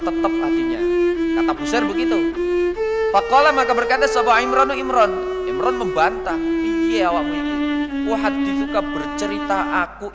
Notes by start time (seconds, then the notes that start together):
0.00 E4
0.78 F4
1.15 E4
1.58 D4
1.92 E4
2.35 F4
2.76 A4
3.15 A#4
3.94 A4
4.32 G4
4.69 F#4
6.29 E4
7.11 D4
7.88 C#4
8.66 D4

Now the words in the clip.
tetap hatinya. Kata Busair begitu. Fakola maka berkata sapa Imran Imran. Imran membantah, piye awakmu iki? Uhaditsuka bercerita aku